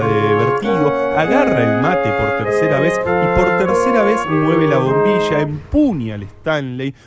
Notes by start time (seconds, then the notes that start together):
0.00 C#3 F4 G#4 C#5
0.61 A#3 C#4 C#5 F#5
1.22 C4 G#4 D#5
1.83 C#4 C#5 F5
2.41 G#3 C5 D#5
2.74 F#3
3.04 F3 A4 F5
3.64 A#3 F4 C#5
4.25 D#3 G4 A#4
4.84 G#3 D#4 C5
4.90 G#4